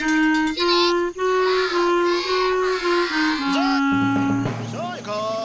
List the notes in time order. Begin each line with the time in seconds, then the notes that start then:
0.00 D#4
0.56 F4
1.15 F#4
1.69 F4
2.23 F#4
2.79 F4
3.08 D#4
3.37 C#4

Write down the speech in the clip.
敬礼，老师好。起身，下一口